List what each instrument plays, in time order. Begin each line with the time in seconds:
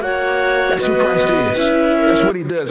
0.00 cello A#3, viola F#4, clarinet C#5 F#5
0.80 cello B3, clarinet B4 D#5
1.56 cello C#4, viola E4, clarinet E5
1.98 clarinet A#4